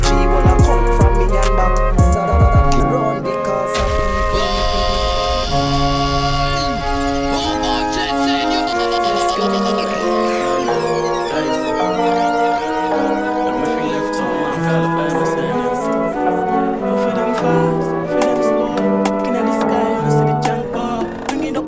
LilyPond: <<
  \new Staff \with { instrumentName = "flute" } { \time 4/4 \tempo 4 = 93 cis''2 dis''4 f''4~ | f''4 dis''2.~ | dis''8 f''2. gis''8~ | gis''8 f''2 dis''4.~ |
dis''8 cis''4 dis''4 f''4 fis''8~ | fis''4. gis''2~ gis''8 | fis''8 e''8 fis''4 e''4 b'8 cis''8 | d''4 e''2 fis''4 | }
  \new Staff \with { instrumentName = "saxophone" } { \time 4/4 gis'4 ais'4 c''4 cis''4~ | cis''4 c''2.~ | c''8 cis''2 gis'4.~ | gis'4. cis''2 c''8~ |
c''8 ais'4. a'8 ais'4.~ | ais'8 b'2.~ b'8~ | b'4 fis'4 b'8 a'8 g'4 | fis'4 b'4 a'2 | }
  \new Staff \with { instrumentName = "saxophone" } { \time 4/4 f'2 gis'2~ | gis'1~ | gis'2~ gis'8 cis'4 dis'8~ | dis'8 cis'8 dis'8 f'4 ais4 f'8~ |
f'4. dis'4 d'4 dis'8~ | dis'2~ dis'8 e'4. | b8 cis'8 d'8 cis'8 b4 e'4 | d'2 cis'4 a4 | }
  \new Staff \with { instrumentName = "double bass" } { \time 4/4 cis'8 c'8 ais4 gis8 fis8 f8 dis8 | cis4 gis2.~ | gis8 cis2 cis'4 c'8~ | c'8 cis'8 c'8 ais8 gis8 g4 a8~ |
a8 ais4 c'4 ais4 dis'8 | cis'8 b8 ais8 gis8 fis8 e4 fis8 | gis8 a8 b8 a8 g8 fis8 e4 | b8 a8 g4 a4 d4 | }
>>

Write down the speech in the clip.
G will a come from me and back. Run because of people. Let's be the glory. Don't me feel left out, I wanna call up by my saying them too. Go for them fast, for them slow. Looking at the sky, you wanna see the junk up. Bringing up